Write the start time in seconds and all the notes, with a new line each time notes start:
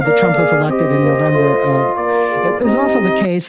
0.00 A#3 A#4 D5 F5
0.35 G#4
0.67 C4 G4 C5 D#5
1.01 A#3
1.32 A3 F4
1.96 A#3 A#4 D5
2.28 G#4
2.61 C4 D#4 G4 D#5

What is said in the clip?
the Trump was elected in November. Uh, it was also the case